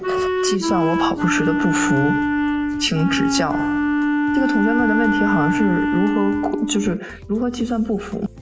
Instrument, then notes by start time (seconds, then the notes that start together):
clarinet
0.00 F#4
0.58 E4
1.15 D4
2.91 C#4
3.47 D4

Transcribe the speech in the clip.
计算我跑步时的步幅？请指教。这个同学问的问题好像是如何，就是如何计算步幅？